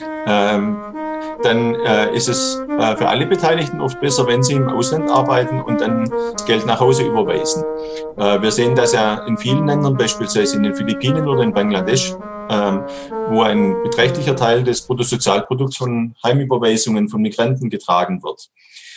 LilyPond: \new Staff \with { instrumentName = "bassoon" } { \time 4/4 \tempo 4 = 133 dis'4 gis4 dis'4 ais4~ | ais4 c'4 d'8 dis'8 f'4~ | f'4 b4 c'4 d'4 | dis'8 d'8 c'8 ais8 gis4 ais4 |
dis2 gis4 ais4 | gis4 g4 gis4 cis'4~ | cis'8 c'8 ais8 gis8 fis4 gis4 | cis4 a4 ais4 f4 | }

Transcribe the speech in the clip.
ähm, dann äh, ist es äh, für alle Beteiligten oft besser, wenn sie im Ausland arbeiten und dann Geld nach Hause überweisen. Äh, wir sehen das ja in vielen Ländern, beispielsweise in den Philippinen oder in Bangladesch, ähm, wo ein beträchtlicher Teil des Bruttosozialprodukts von Heimüberweisungen von Migranten getragen wird.